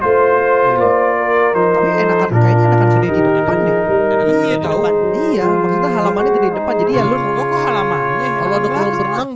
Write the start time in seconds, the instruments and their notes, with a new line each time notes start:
0.00 tuba A3, trombone F4, trumpet C5, horn C5
0.77 tuba A#3, trumpet D5
1.16 horn A#4
1.53 tuba F3, trombone D#4, trumpet C5
1.92 horn A4
2.30 tuba A#2, trombone D4, horn F4, trumpet A#4
3.06 tuba D#3, trombone D#4, horn G4
3.46 tuba F3, horn G#4
3.85 tuba G3, horn A#4
4.23 tuba D#3
4.62 tuba G#3, horn G#4, trumpet C5
5.01 tuba F#3
5.40 tuba F3, trombone F4
6.17 tuba G#3, trombone F#4
6.52 trombone D#4
6.91 tuba C#3, trombone F4, trumpet C#5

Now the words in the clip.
nggak dikirim. Oh iya. Tapi enakan kayaknya enakan gede di depan deh. Enakan Iya, gede di tahu. depan. Iya, maksudnya halamannya gede di depan. Jadi ya lu Oh kok halamannya? Kalau ada kolam berenang